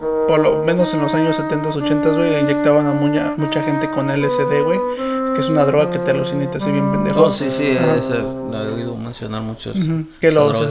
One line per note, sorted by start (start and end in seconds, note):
0.00 0.77 D#3
0.77 1.77 D#4
1.78 3.37 D4
3.37 4.17 D#4
4.19 4.96 B3
4.96 5.76 C4
5.77 6.57 F3
6.59 7.37 G3
7.37 8.97 C3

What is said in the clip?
por lo menos en los años 70, 80, güey, inyectaban a mucha, mucha gente con LSD, güey, que es una droga que te alucina y te hace bien pendejo. Oh, sí, sí, lo he oído mencionar muchos. Que esa los, droga.